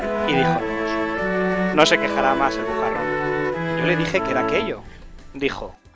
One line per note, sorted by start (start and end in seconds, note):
0.00 0.31 G#3
0.00 0.58 B3
0.00 0.59 B4
0.00 0.29 E5
0.31 0.59 E3
0.31 0.59 G5
0.58 1.18 A3
0.58 1.17 E4
0.58 1.77 A4
0.58 1.15 C#5
1.15 1.77 F#3
1.15 1.77 F#4
1.15 1.74 D5
1.77 2.36 G#3
1.77 2.65 E4
1.77 2.65 B4
1.77 2.07 E5
2.07 2.37 D5
2.38 2.94 A3
2.38 2.95 C#5
2.65 2.80 F#4
2.65 3.53 A4
2.80 2.94 G4
2.94 3.53 D3
2.94 3.53 F#4
2.94 4.12 B4
3.53 4.12 E3
3.53 3.79 E4
3.53 4.11 G#4
3.79 4.09 D4
4.10 4.71 A2
4.10 4.69 C#4
4.10 4.73 E4
4.16 4.75 A4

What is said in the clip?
y díjonos, no se quejará más el bujarrón, yo le dije que era aquello. Dijo,